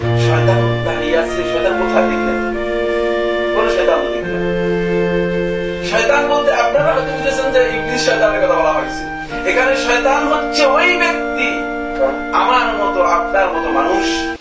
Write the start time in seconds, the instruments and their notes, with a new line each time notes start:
0.00 double bass A#2, viola A#3 F4, clarinet D5
0.84 double bass A#3, viola F4 A#4
1.27 clarinet D#5
1.67 double bass A3, viola C5, clarinet F5
2.52 double bass A#3, viola A#4, clarinet D5
4.21 double bass F3, viola A4, clarinet C5
5.88 double bass A#3, viola A#4, clarinet D5
6.75 double bass D#3, viola D#4, clarinet G5
9.28 double bass A#3, viola D4, clarinet F5
13.51 viola E4, clarinet G5